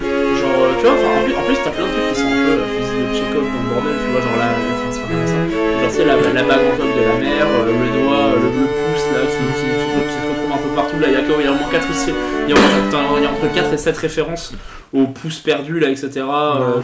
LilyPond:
<<
  \new Staff \with { instrumentName = "violin" } { \time 4/4 \tempo 4 = 139 cis''2 c''4 cis''4 | dis''4 f''4 dis''2 | e''1~ | e''8. cis''4 a'4 b'4 cis''16~ |
cis''8. d''4 cis''2 fis''16~ | fis''1~ | fis''4. e''8 fis''2~ | fis''4 e''2 fis''4 | }
  \new Staff \with { instrumentName = "violin" } { \time 4/4 gis'4 ais'4 c''4 ais'4 | gis'1~ | gis'8. b'2. gis'16~ | gis'8. a'4 fis'4 gis'4 a'16~ |
a'8. b'4 a'2~ a'16~ | a'1~ | a'2. cis''4 | fis'4 b'4 a'2 | }
  \new Staff \with { instrumentName = "viola" } { \time 4/4 f'1 | dis'4 cis'4 c'2~ | c'8. b2. e'16~ | e'4.~ e'16 d'2 e'16~ |
e'2.~ e'8. d'16~ | d'1~ | d'2. cis'4 | d'2 cis'4 a4 | }
  \new Staff \with { instrumentName = "cello" } { \time 4/4 cis'4 ais4 a4 ais4 | c'4 cis'4 gis2~ | gis2.~ gis8. e16~ | e8. a4 d'8 cis'8 b4 a16~ |
a8. gis4 a4 a,4 d16~ | d1~ | d4 d'4. cis'8 b8 ais8 | b8 a8 g4 a4 d4 | }
>>